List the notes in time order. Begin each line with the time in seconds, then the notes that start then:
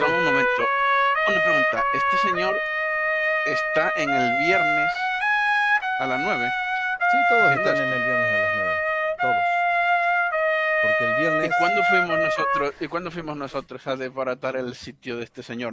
0.00 B4
0.58 C#5
1.15 D#5
1.75 C#5
2.34 D#5
4.06 F5
4.95 F#5
5.21 G#5
5.81 F#5
6.99 F5
7.56 D#5
9.18 F5
10.31 D#5
11.49 F5
12.08 D#5
12.36 C#5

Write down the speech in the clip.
Perdón un momento. Una pregunta. ¿Este señor está en el viernes a las 9? Sí, todos están en el viernes a las 9. Todos. Porque el ¿Y viernes... cuándo fuimos nosotros? ¿Y cuándo fuimos nosotros a desbaratar el sitio de este señor?